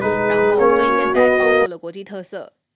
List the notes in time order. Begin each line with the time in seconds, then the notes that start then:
0.00 G#3 D#4 G#4 B4
0.58 A#3 C#4 C#5
0.86 F#4
1.14 B3 D#5
1.40 A#3